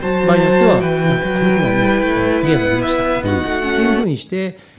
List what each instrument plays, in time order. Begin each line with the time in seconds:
0.00 cello F#3, viola F#4, violin C5 A5
0.80 cello E3, violin B4 G5
1.24 cello F#3
1.62 cello G3, viola E4
2.02 cello A3
2.42 cello B3, violin F#5
2.81 violin E5
3.22 viola D#4, violin F#4 F#5
3.45 cello A3
3.62 viola C#4